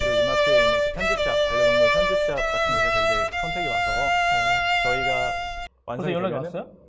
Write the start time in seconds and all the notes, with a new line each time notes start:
0.00 D5
0.99 E5
1.17 D5
2.36 E5
3.32 F5